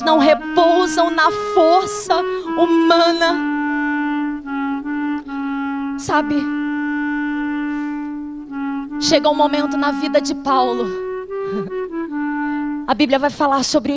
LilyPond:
\new Staff \with { instrumentName = "clarinet" } { \time 4/4 \tempo 4 = 149 ais4 dis'2 gis'4~ | gis'4 fis'4 e'2 | d'2. cis'4 | d'4 cis'2 d'4~ |
d'1~ | d'4 cis'4 d'4 cis'4~ | cis'2 fis'2 | g'4 fis'8 e'8 d'2 | }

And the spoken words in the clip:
não repousam na força humana. Sabe? Chega um momento na vida de Paulo. A Bíblia vai falar sobre o